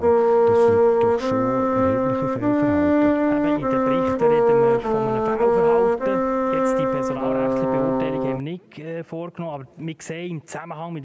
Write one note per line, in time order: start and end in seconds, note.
0.00 1.19 A#3
1.19 2.39 C4
2.40 3.60 D4
3.61 4.18 C4
4.18 4.78 A#3
4.82 5.37 A3
5.37 5.97 A#3
5.99 7.18 C4
7.18 8.38 C3